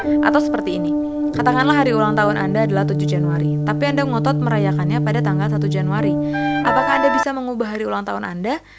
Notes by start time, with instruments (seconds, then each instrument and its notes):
0.00 trombone D4, tuba D4, horn A4, trumpet F#5
1.33 tuba D3
5.97 tuba D4
6.32 trumpet G5
6.61 tuba C#4, trombone E4, trumpet A5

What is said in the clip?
Atau seperti ini. Katakanlah hari ulang tahun Anda adalah 7 Januari, tapi Anda ngotot merayakannya pada tanggal 1 Januari. Apakah Anda bisa mengubah hari ulang tahun Anda